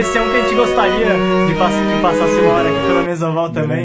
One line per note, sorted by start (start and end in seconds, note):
0.00 0.53 A#3
0.00 1.53 F#4
0.00 0.75 C#5
0.00 0.51 E5
0.53 1.01 B3
0.53 1.03 D#5
0.75 1.00 B4
1.01 1.52 F#3
1.01 2.04 A#4
1.01 1.54 C#5
1.53 2.05 G3
1.53 2.54 D#4
1.53 2.06 D#5
2.04 2.56 G#3
2.04 2.80 G#4
2.04 2.56 B4
2.54 3.06 A#3
2.54 3.05 C#4
2.54 3.06 C#5
2.81 3.06 G4